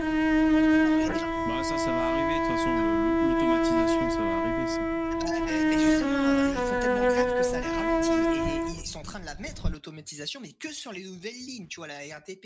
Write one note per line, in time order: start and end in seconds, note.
0.00 1.09 D#4
1.12 5.47 E4
5.47 6.01 D#4
6.01 6.54 C#4
6.54 7.62 B3
7.62 8.71 E4